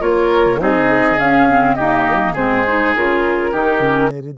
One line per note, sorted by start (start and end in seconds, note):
0.00 0.59 A#3
0.00 0.57 F4
0.00 0.59 A#4
0.00 0.60 C#5
0.57 1.18 C4
0.57 1.16 D#4
0.57 1.75 G#4
0.57 1.19 D#5
1.18 1.77 C#4
1.18 1.48 C#4
1.18 1.74 F5
1.48 1.77 C4
1.74 2.35 A#3
1.74 2.37 D#4
1.74 2.33 G4
1.74 2.33 D#5
2.33 2.95 G#3
2.33 2.65 C4
2.33 3.50 G#4
2.33 2.94 C5
2.67 2.96 D#4
2.95 3.52 C#3
2.95 3.53 F4
2.95 4.11 A#4
3.51 4.11 D#3
3.51 3.81 D#4
3.51 4.10 G4
3.81 4.11 C#4